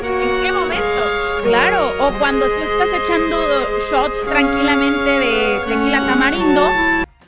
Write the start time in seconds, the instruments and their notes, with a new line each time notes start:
0.00 double bass A#3, clarinet F#4, viola C#5, oboe F#5
0.71 double bass G#3, clarinet G#4, oboe F5
1.42 double bass F#3, clarinet A#4, oboe D#5
2.12 double bass G#3, clarinet G#4, viola C5
4.25 double bass C#4, viola C#5, oboe F5
5.30 double bass B3
5.65 double bass A3, clarinet C#4, oboe F#5
6.04 double bass G#3
6.35 double bass F#3, clarinet F#4, oboe A5
6.73 clarinet E4